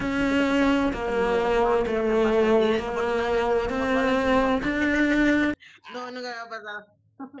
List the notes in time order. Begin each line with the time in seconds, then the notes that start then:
0.00 C#4
0.93 A#3
1.86 A3
2.79 A#3
3.69 C4
4.62 D4